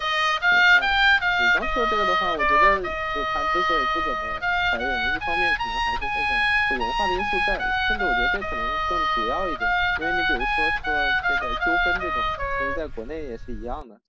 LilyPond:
\new Staff \with { instrumentName = "oboe" } { \time 4/4 \tempo 4 = 150 dis''4 f''4 g''4 f''4 | dis''2 d''4 dis''4~ | dis''2. f''4 | fis''4 gis''4 ais''4 gis''4~ |
gis''4 ais''4 gis''4 fis''4 | f''4 dis''2. | f''4 fis''4 gis''4 fis''4 | f''8 dis''8 f''4 dis''4 cis''4 | }